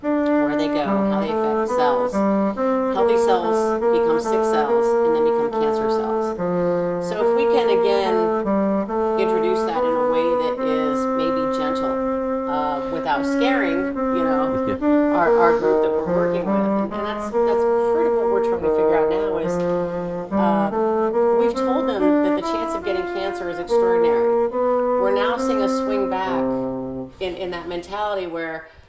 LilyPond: \new Staff \with { instrumentName = "bassoon" } { \time 4/4 \tempo 4 = 71 d'4 g8 a8 b8 g8 c'8 ais8 | a8 ais8 a8 ais4 a4 f8~ | f8 ais4 a8 g8 a4 b8~ | b8 c'2. cis'8~ |
cis'8 c'4 d'8 ais8 dis8 f8 g8 | gis8 ais4. dis4 f4 | g8 a8 ais8 c'8 d'8 e'8 f'4 | ais4 b4 c'4 c4 | }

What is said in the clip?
where they go, how they affect cells. Healthy cells become sick cells and then become cancer cells. So if we can again introduce that in a way that is maybe gentle uh, without scaring, you know, Yeah. our, our group that we're working with, and, and that's that's part of what we're trying to figure out now is um, we've told them that the chance of getting cancer is extraordinary. We're now seeing a swing back in, in that mentality where,